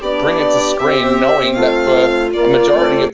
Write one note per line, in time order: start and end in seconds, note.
0.00 0.77 B3
0.00 0.78 D4
0.00 1.54 G4
0.00 0.78 D5
0.78 1.55 C4
0.78 2.32 C4
0.78 1.52 E5
1.52 2.33 A3
1.52 3.10 F4
1.52 2.29 F5
2.33 2.71 A#3
2.33 2.73 A#3
2.33 3.09 D5
2.71 3.10 A3
2.71 3.10 C4